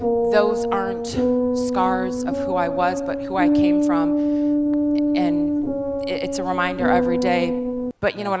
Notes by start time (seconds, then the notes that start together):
0.00 A#3
1.15 B3
2.27 C#4
3.37 D4
5.65 C#4
6.80 B3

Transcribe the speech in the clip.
those aren't scars of who I was, but who I came from. And it, it's a reminder every day. But you know what?